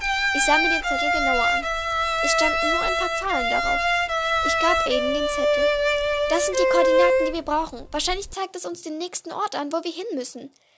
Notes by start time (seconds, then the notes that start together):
0.00 G5
0.83 F5
1.62 E5
3.28 F5
4.08 E5
4.90 D5
6.52 C5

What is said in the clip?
Ich sah mir den Zettel genauer an. Es standen nur ein paar Zahlen darauf. Ich gab Aiden den Zettel. Das sind die Koordinaten, die wir brauchen. Wahrscheinlich zeigt es uns den nächsten Ort an, wo wir hin müssen.